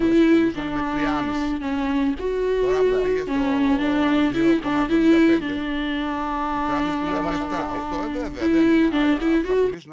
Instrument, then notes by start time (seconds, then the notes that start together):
viola
0.00 E4
0.55 D4
1.60 C#4
2.19 F#4
3.27 C#4
3.79 D4
4.34 E4
4.63 D4
4.89 E4
5.40 D4
8.41 E4
8.91 D4
9.20 E4
9.44 F#4